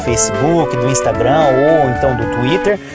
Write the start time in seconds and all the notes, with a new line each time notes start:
0.00 A3 A4 C5 E5
0.30 G4
0.54 B3 F#4 B4 D5
1.08 C#4 E4 A4 E5
1.63 D4 F#5
2.15 B3 B4 G#5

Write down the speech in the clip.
Facebook, do Instagram ou então do Twitter,